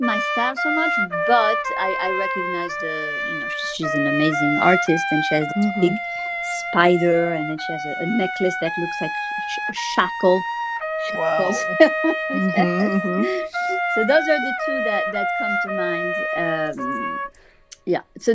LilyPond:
\new Staff \with { instrumentName = "trumpet" } { \time 4/4 \tempo 4 = 111 d''4 f''4 d''4 c''4~ | c''4 d''2 dis''4 | f''4 g''4 f''2~ | f''2 fis''2 |
gis''2 ais''2 | dis''1~ | dis''4 f''4 fis''4 dis''4 | f''4 dis''2 cis''4 | }